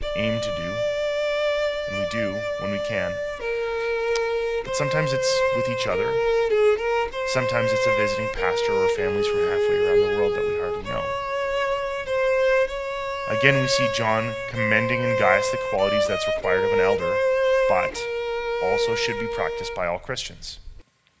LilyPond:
\new Staff \with { instrumentName = "violin" } { \time 4/4 \tempo 4 = 97 d''1~ | d''4. ais'2 c''8~ | c''4. ais'4 gis'8 ais'8 c''8~ | c''4. ais'4 gis'4.~ |
gis'4. cis''2 c''8~ | c''8 cis''2. c''8~ | c''4. d''8 dis''8 ais'4 c''8~ | c''4 ais'2. | }